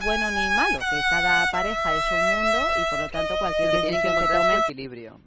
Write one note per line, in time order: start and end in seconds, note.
0.00 0.78 G#5
0.80 1.53 F#5
1.53 3.09 E5
3.13 3.91 D#5
3.91 4.69 E5